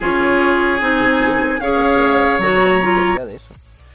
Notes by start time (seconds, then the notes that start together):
0.00 C#4 F4 G#4 C#5
0.80 C4 D#4 G#5
1.60 C#4 G#4 C#5 F5
2.38 F#3 F#4 A#5
2.81 F4